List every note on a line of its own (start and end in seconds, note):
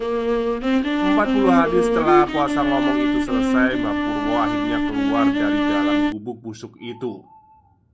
0.00 0.61 A#3
0.62 0.82 C4
0.84 1.23 D4
1.23 1.64 C4
1.64 2.05 A#3
2.05 2.25 F4
2.28 2.46 D#4
2.46 3.27 D4
3.27 3.68 C4
3.72 4.92 D4
4.92 5.33 C#4
5.33 6.12 D4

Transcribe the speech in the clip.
40 hari setelah puasa ngomong itu selesai Mbak Purwo akhirnya keluar dari dalam gubuk busuk itu